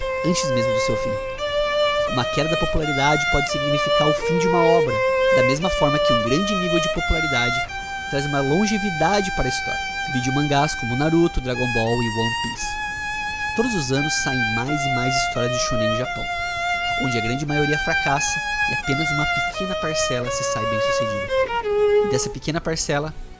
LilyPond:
\new Staff \with { instrumentName = "violin" } { \time 4/4 \tempo 4 = 86 c''2 d''4 dis''4 | f''4 d''4 ais'4 c''4 | d''4 dis''4 f''4 g''4~ | g''1~ |
g''8 gis''8 ais''4 gis''2 | g''4 f''4 dis''4 f''4~ | f''4 g''4 gis''4 f''4 | dis''4 cis''4. c''16 ais'16 gis'4 | }